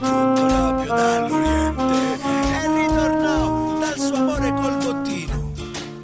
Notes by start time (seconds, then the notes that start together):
0.00 C4
0.87 A#3
1.29 D#4
1.74 C4
2.18 C#4
2.61 D#4
3.93 C#4
4.13 C4
4.33 C#4